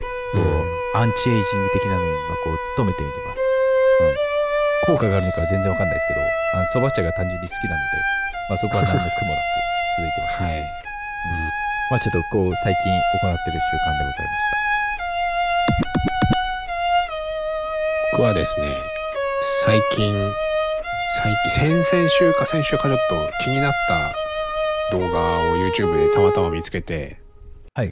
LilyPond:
\new Staff \with { instrumentName = "violin" } { \time 4/4 \tempo 4 = 72 b'1 | c''4 d''4 e''2~ | e''4 g''4 f''2~ | f''4 gis''2 f''4 |
fis''4 gis''4 f''4 fis''4 | f''8 dis''2~ dis''8 cis''4 | dis''4 f''4 cis''4 dis''4 | f''4 dis''4 ais'4 gis'4 | }